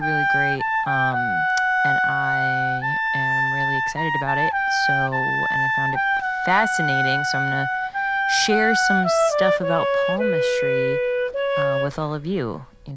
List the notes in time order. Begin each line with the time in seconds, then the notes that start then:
0.00 G5
0.58 A5
0.85 G5
1.12 F#5
2.80 A5
3.95 A#5
4.26 A5
4.52 G5
5.11 A5
5.94 G5
6.21 F#5
7.92 G5
8.49 F#5
9.04 E5
9.30 D5
9.61 C#5
10.18 B4
11.33 C#5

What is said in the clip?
really great. Um, and I am really excited about it. So, and I found it fascinating. So, I'm going to share some stuff about palmistry uh, with all of you. You